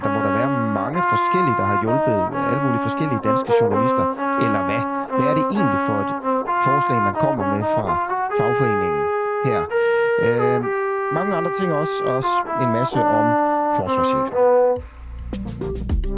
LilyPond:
\new Staff \with { instrumentName = "trombone" } { \time 4/4 \tempo 4 = 130 cis'2 f'2 | dis'4 cis'2 c'8 ais8 | c'4 cis'2 c'4 | cis'4. c'8 f'4. dis'8 |
cis'8 dis'8 f'8 fis'8 gis'2~ | gis'4 ais'4. gis'8 g'4~ | g'2~ g'8 f'8 e'4 | d'2 c'4 b4 | }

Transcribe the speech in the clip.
Der må der være mange forskellige, der har hjulpet alle mulige forskellige danske journalister. Eller hvad? Hvad er det egentlig for et forslag, man kommer med fra fagforeningen her? Øh, mange andre ting også, også en masse om forsvarschefen.